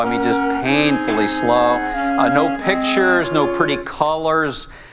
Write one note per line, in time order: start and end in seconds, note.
0.00 0.65 A#3
0.00 0.63 C#4
0.00 0.63 A#4
0.00 0.65 F#5
0.63 1.94 C4
0.63 1.92 D#4
0.63 3.85 G#4
0.63 1.62 G#5
1.62 1.93 F#5
1.93 2.59 C#4
1.93 2.57 C#4
1.93 2.57 F5
2.57 3.22 G#3
2.57 3.21 C4
2.57 3.21 D#5
3.21 3.87 C#3
3.21 3.85 F4
3.21 3.86 C#5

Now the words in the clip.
I mean, just painfully slow. Uh, no pictures, no pretty colors.